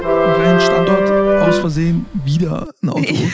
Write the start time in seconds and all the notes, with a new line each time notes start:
0.00 E3 G4 C5 E5
0.44 F3
0.83 G3 D5
1.26 B4
1.42 F4